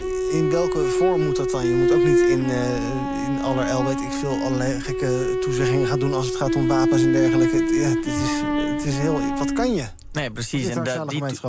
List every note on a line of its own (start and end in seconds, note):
0.00 1.61 F#4
1.61 2.40 F4
2.40 4.83 C#4
4.85 6.45 F#4
6.45 8.05 E4
8.05 8.86 D4
8.90 9.71 C#4